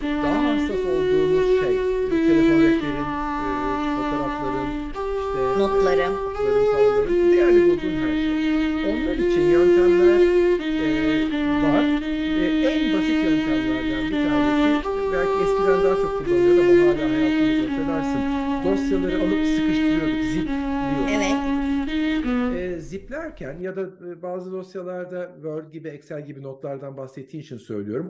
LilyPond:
\new Staff \with { instrumentName = "viola" } { \time 4/4 \tempo 4 = 85 d'4 fis'2 e'4 | d'2. g'4~ | g'4 gis'4 f'4 dis'4~ | dis'4 f'2 dis'4 |
d'4 dis'2. | d'4 g'2 f'4 | dis'4 cis'2 dis'4~ | dis'4 cis'2 dis'8 b8 | }